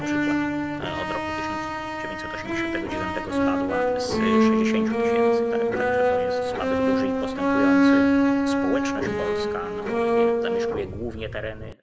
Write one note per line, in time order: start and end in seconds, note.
0.00 0.82 D4
0.83 2.45 D#4
2.45 2.86 E4
2.88 3.29 D#4
3.29 3.68 C#4
3.68 4.09 B3
4.12 4.91 A3
4.91 5.73 A#3
5.74 6.56 B3
6.57 7.36 C4
7.36 9.00 C#4
9.05 9.87 G#3
9.88 10.70 A#3